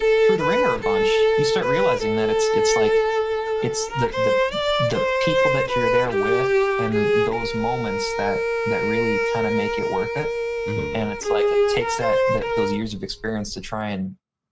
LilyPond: \new Staff \with { instrumentName = "violin" } { \time 4/4 \tempo 4 = 150 a'4 b'4 a'2 | b'4 a'2.~ | a'4.~ a'16 ais'8 c''4 d''8.~ | d''16 c''2 b'4 g'8.~ |
g'4~ g'16 gis'4 ais'4.~ ais'16~ | ais'1~ | ais'1 | gis'4. ais'8 c''4 ais'4 | }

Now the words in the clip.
through the ringer a bunch you start realizing that it's it's like it's the the the people that you're there with and those moments that that really kind of make it worth it Mhm. and it's like it takes that, that those years of experience to try and